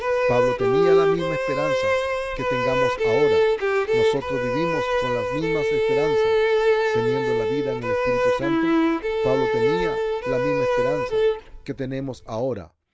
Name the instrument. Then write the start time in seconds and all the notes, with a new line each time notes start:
violin
0.00 B4
0.58 G4
1.18 C5
2.38 B4
2.98 A4
3.60 G4
3.87 A4
4.21 B4
5.41 A4
7.81 B4
8.41 E4
9.02 A4
10.21 B4
11.09 A4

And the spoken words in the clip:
Pablo tenía la misma esperanza que tengamos ahora. Nosotros vivimos con las mismas esperanzas. Teniendo la vida en el Espíritu Santo, Pablo tenía la misma esperanza que tenemos ahora.